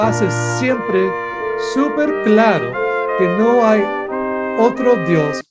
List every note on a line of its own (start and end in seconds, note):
0.00 0.68 A#2
0.00 0.67 D4
0.00 0.66 F4
0.00 0.66 A#4
0.66 1.36 A#3
0.66 2.02 F4
0.66 2.71 A#4
0.66 2.02 D5
1.38 2.05 A3
2.02 2.73 G3
2.02 2.70 G4
2.02 2.72 D#5
2.72 3.40 A3
2.72 3.58 F4
2.72 3.39 C5
2.72 3.06 F5
3.07 3.40 D#5
3.39 4.08 B3
3.39 4.76 G4
3.39 4.08 D5
3.58 3.75 G4
3.75 4.06 D4
4.06 5.41 C4
4.06 4.75 D#4
4.06 4.75 C5
4.75 5.41 G4
4.75 5.41 C5
4.75 5.41 D#5